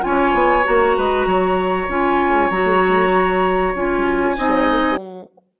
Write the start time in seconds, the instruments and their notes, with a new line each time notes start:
0.00 bassoon C#4, clarinet F4, oboe C#5, flute G#5
0.34 bassoon B3
0.63 bassoon A#3, clarinet F#4, flute A#5
0.96 bassoon G#3, oboe B4
1.25 bassoon F#3, oboe C#5
1.88 bassoon C#4, clarinet F4, flute G#5
2.50 bassoon F#3, clarinet F#4, flute A#5
3.75 bassoon C#4, clarinet F4, flute G#5
4.36 bassoon C4, clarinet D#4, oboe D#5